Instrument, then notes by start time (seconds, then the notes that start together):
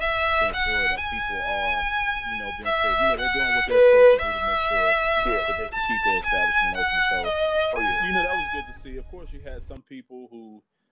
violin
0.00 E5
0.53 F#5
0.97 G#5
2.65 E5
3.18 F#5
3.70 B4
4.18 E5
5.71 A5
6.23 G#5
6.74 F#5
7.24 D#5
7.74 G#5